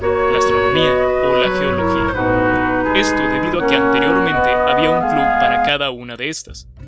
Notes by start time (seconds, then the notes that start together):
0.00 A#3 F#4 C#5
0.71 B3 D#5
1.06 B4
1.43 F#3 C#5
1.76 E4 A#4
2.14 B2 D#4 F#4 B4
2.84 G#3 G#4
3.57 A#3 C#4 F#4 C#5
4.28 B3 D#5
5.00 G#3 G#4 F5